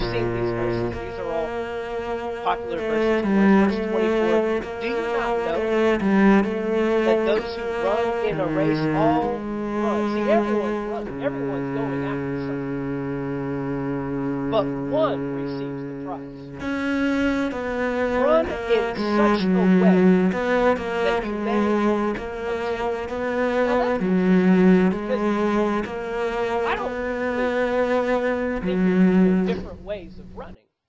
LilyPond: \new Staff \with { instrumentName = "cello" } { \time 4/4 \tempo 4 = 65 ais,4 ais2 a8 g8 | a4 ais4 a8 g8 a4 | ais4 dis4 gis2 | cis1~ |
cis2 cis'4 b4 | ais8 gis8 fis4 b8 ais8 gis4 | ais4 b4 fis4 gis4 | ais4 b2 fis4 | }